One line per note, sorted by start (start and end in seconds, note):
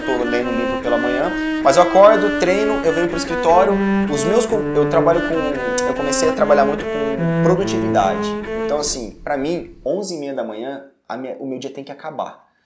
0.00 0.21 D#4
0.23 0.42 D4
0.42 0.83 C4
0.84 1.24 D4
1.24 1.64 D#4
1.64 2.05 E4
2.05 2.45 D4
2.45 2.87 C#4
2.87 3.08 D4
3.12 3.28 C#4
3.28 3.48 B3
3.50 3.69 A3
3.69 4.08 G3
4.08 4.49 A3
4.52 5.14 D3
5.14 5.33 D4
5.33 5.54 C4
5.55 5.96 B3
5.96 6.37 C4
6.37 6.78 G#3
6.81 7.18 A3
7.18 7.59 E3
7.59 8.00 A2
8.02 8.43 G#3
8.45 8.86 A3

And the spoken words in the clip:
tô lendo um livro pela manhã, mas eu acordo, treino, eu venho pro escritório, os meus, eu trabalho com, eu comecei a trabalhar muito com produtividade, então assim, para mim, 11 e meia da manhã, minha, o meu dia tem que acabar.